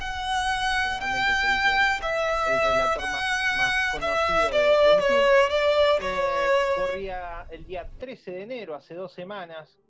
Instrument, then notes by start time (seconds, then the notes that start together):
violin
0.00 F#5
1.00 G5
2.02 E5
2.98 F#5
4.01 E5
4.51 D5
5.00 C#5
5.50 D5
6.00 C#5